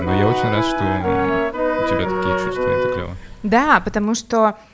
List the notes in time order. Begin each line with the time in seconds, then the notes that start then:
0.00 D#4 F#4 B4 F#5
0.51 E4 G#5
0.75 D#4
0.99 A#3 C#4 C#5 F#5
1.27 E5
1.51 B3 D#4 B4 D#5
1.78 E4
2.01 F#3 F#4 A#4 C#5
2.53 B2 B4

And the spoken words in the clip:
Но я очень рад, что у тебя такие чувства, это клево. Да, потому что